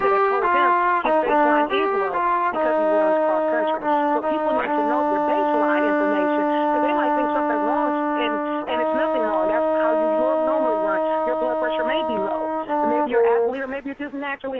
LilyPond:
\new Staff \with { instrumentName = "trombone" } { \time 4/4 \tempo 4 = 142 g'4 f'4. dis'8 d'4 | g'4 f'4 dis'2~ | dis'4 d'4 dis'4 d'4~ | d'1~ |
d'1~ | d'8 dis'2.~ dis'8~ | dis'1~ | dis'2 d'4 ais4 | }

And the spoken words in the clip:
said, I told him his baseline is low because he runs cross country. So people need Right. to know your baseline information because they might think something's wrong and and it's nothing wrong. That's how you you're normally run. Your blood pressure may be low. Maybe you're athlete or maybe you just naturally